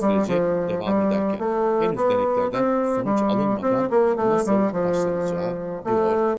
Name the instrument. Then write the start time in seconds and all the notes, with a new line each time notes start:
bassoon
0.00 G3
0.27 F3
0.85 G3
1.38 A3
1.95 B3
2.52 C4
3.04 G3
3.61 C4
3.90 A#3
4.16 A3
4.45 G3
4.71 F3
5.84 A3